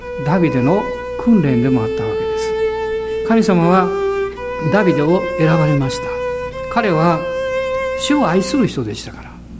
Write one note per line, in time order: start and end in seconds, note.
0.00 1.45 B4
1.45 3.60 A4
3.60 4.32 G4
4.36 5.07 B4
5.07 5.80 C5
5.80 6.51 B4
6.51 8.68 C5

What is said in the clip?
ダビデの訓練でもあったわけです神様はダビデを選ばれました彼は主を愛する人でしたから